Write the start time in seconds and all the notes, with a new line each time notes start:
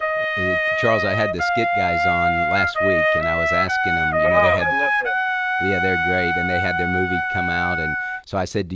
0.00 D#5
1.38 F5
2.74 D#5
3.20 E5
3.67 F#5
4.12 D#5
4.59 G#5
5.04 F#5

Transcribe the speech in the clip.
uh, Charles. I had the skit guys on last week, and I was asking them. You know, oh, they had I love them. Yeah, they're great, and they had their movie come out, and so I said, "Do